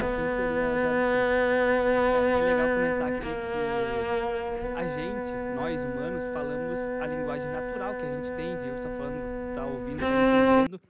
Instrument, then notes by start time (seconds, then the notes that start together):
cello
0.00 B3
3.22 A#3
4.62 B3
10.01 C4